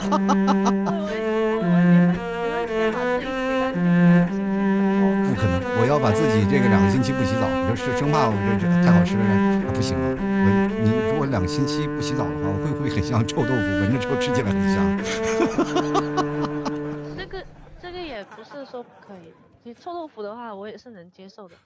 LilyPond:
\new Staff \with { instrumentName = "cello" } { \time 4/4 \tempo 4 = 112 g2 a4 f4 | ais4 a8 b8 c'4 f4 | g2 c'8 b8 a4 | g4 c'4. b8 a8 g8 |
f4 g4 c4 g4 | a4 d2.~ | d4 d'4 b4 g4 | a4 d2. | }